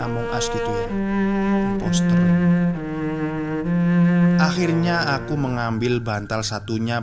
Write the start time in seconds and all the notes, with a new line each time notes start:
0.00 A#3
0.88 G3
1.84 F3
2.74 D#3
3.64 F3
4.53 A#2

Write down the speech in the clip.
Among Us gitu ya. Imposter ya. Akhirnya aku mengambil bantal satunya